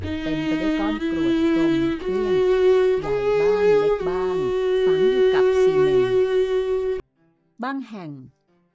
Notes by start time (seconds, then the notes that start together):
0.03 D#4
0.99 E4
2.00 F#4
3.02 G#4
4.00 F#4